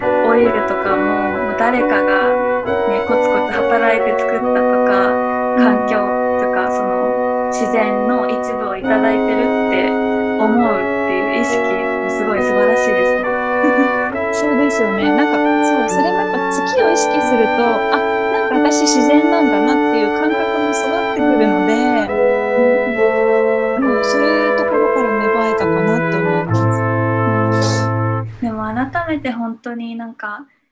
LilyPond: <<
  \new Staff \with { instrumentName = "trumpet" } { \time 4/4 \tempo 4 = 68 b'2. fis''4~ | fis''8 e''8 dis''2.~ | dis''2 fis''2 | e''2 dis''4 d''4 |
e''4 fis''8 g''8 a''4 g''4~ | g''4 fis''2 g''4 | fis''4 e''2 d''4 | c''4 b'4 a'2 | }
  \new Staff \with { instrumentName = "horn" } { \time 4/4 fis'2 b'4 ais'8 b'8 | cis''4 b'2.~ | b'2 gis'2~ | gis'4 fis'2 b'4 |
a'2. b'4 | a'1~ | a'4 b'4 c''4 b'4~ | b'8 a'4 gis'8 e'2 | }
  \new Staff \with { instrumentName = "trombone" } { \time 4/4 d'8 e'8 fis'8 e'8 fis'4 e'8 d'8 | cis'8 fis'2.~ fis'8~ | fis'2 dis'2 | cis'2 b4 fis'4 |
e'4 d'4. cis'8 d'4 | e'4 d'2 e'4 | d'4 b4 a4 e'4~ | e'4.~ e'16 d'16 c'2 | }
  \new Staff \with { instrumentName = "tuba" } { \time 4/4 b8 cis'8 d'8 cis'8 d'8 b8 cis'8 b8 | ais4 b2.~ | b2 c'2 | cis'4 ais4 b2 |
cis'4 d'4 fis4 a8 b8 | cis'4 d'2 cis'4 | d'4 gis4 a4 gis4 | a4 e4 a,2 | }
>>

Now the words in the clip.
オイルとかももう誰かがね、コツコツ働いて作ったとか環境とか、その自然の一部をいただいてるって思うっていう意識もすごい素晴らしいですね。そうですよね。なんかそうそれもやっぱ月を意識するとあなんか私自然なんだなっていう感覚も育ってくるので、うんうんうん、そういうところから芽生えたかなって思います。うんでも改めて本当になんか